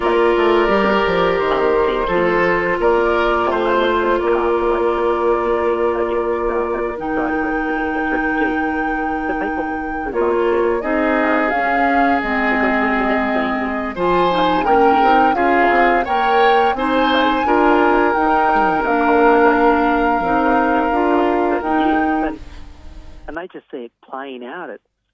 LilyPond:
<<
  \new Staff \with { instrumentName = "flute" } { \time 4/4 \tempo 4 = 86 d''2 c''2 | d''4 c''4 d''2~ | d''2 g''2~ | g''2~ g''8 cis''4 dis''8~ |
dis''8 f''4 dis''2~ dis''8 | gis''4 g''4 f''4 g''4 | gis''2 g''4 f''4~ | f''2. g''4 | }
  \new Staff \with { instrumentName = "oboe" } { \time 4/4 ais'2. a'4 | ais'4 c''4 ais'2~ | ais'1~ | ais'2.~ ais'8 gis'8~ |
gis'1 | c''4 ais'4 gis'4 cis''4 | c''4 ais'2.~ | ais'1 | }
  \new Staff \with { instrumentName = "clarinet" } { \time 4/4 f'4 g'2 f'4~ | f'1~ | f'2 dis'2~ | dis'2~ dis'8 f'4 dis'8~ |
dis'8 cis'4 c'2~ c'8 | f'8 dis'8 cis'8 dis'8 f'4 ais'4 | dis'4 f'4 dis'4 d'4~ | d'4 dis'4 f'4 dis'4 | }
  \new Staff \with { instrumentName = "bassoon" } { \time 4/4 ais8 a8 g8 f8 dis4 f4 | ais4 a4 ais2~ | ais2 dis2~ | dis2~ dis8 ais4 c'8~ |
c'8 cis'4 gis2~ gis8 | f4 ais8 c'8 cis'8 c'8 ais4 | c'4 d'4 dis'4 ais4~ | ais4 c'4 d'4 dis'4 | }
>>